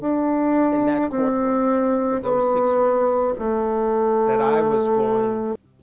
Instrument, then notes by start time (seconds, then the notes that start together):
bassoon
0.00 D4
1.10 C4
2.22 B3
3.38 A3